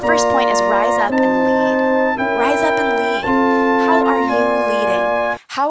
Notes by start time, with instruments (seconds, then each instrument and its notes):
0.00 tuba A#3, trombone F4, horn D5, trumpet A#5
1.07 tuba C4, trombone D#4, horn C5, trumpet A5
2.15 tuba C#4, trombone E4, horn A#4, trumpet G5
3.23 tuba C4, trombone F4, horn A4, trumpet A5
4.04 trumpet A#5
4.28 tuba A#3, horn D5, trumpet G#5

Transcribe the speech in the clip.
first point is rise up and lead. Rise up and lead. How are you leading? How